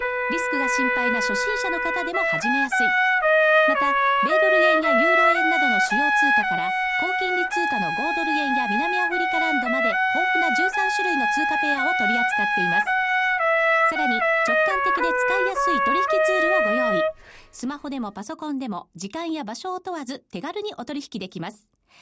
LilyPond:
\new Staff \with { instrumentName = "trumpet" } { \time 4/4 \tempo 4 = 112 b'1 | e''8 gis''8 fis''4 dis''4 cis''4 | dis''4 e''4 fis''4 gis''4 | fis''2 gis''2~ |
gis''4 fis''4 e''8 fis''4. | gis''2 fis''4 gis''4 | fis''4 e''4 fis''8 e''8 dis''8 cis''8 | b'4 cis''4 dis''2 | }